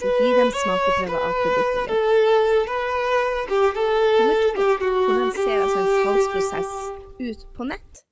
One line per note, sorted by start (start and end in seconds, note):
0.00 0.52 B4
0.52 1.06 C#5
1.07 1.87 B4
1.87 2.66 A4
2.66 3.47 B4
3.48 3.74 G4
3.74 4.54 A4
4.55 4.80 G4
4.80 5.34 F#4
5.35 6.96 G4